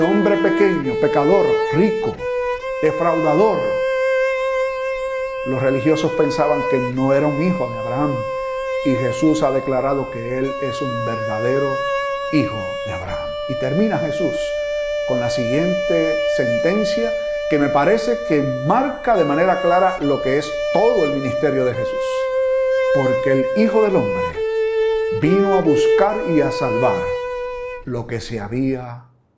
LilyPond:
\new Staff \with { instrumentName = "violin" } { \time 4/4 \tempo 4 = 69 e'4 a'4. b'8 c''4~ | c''2. b'4 | c''1 | cis''2. d''4~ |
d''1~ | d''2 cis''4 d''4~ | d''4 c''2~ c''8 b'8 | a'4 g'8 a'8 b'2 | }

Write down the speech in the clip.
hombre pequeño, pecador, rico, defraudador, los religiosos pensaban que no era un hijo de Abraham. Y Jesús ha declarado que él es un verdadero hijo de Abraham. Y termina Jesús con la siguiente sentencia que me parece que marca de manera clara lo que es todo el ministerio de Jesús. Porque el Hijo del Hombre vino a buscar y a salvar lo que se había